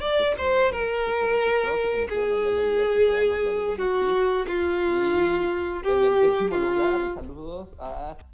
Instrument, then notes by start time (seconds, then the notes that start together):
violin
0.00 D5
0.37 C5
0.71 A#4
2.09 G#4
3.78 F#4
4.47 F4
5.83 G4
6.51 F4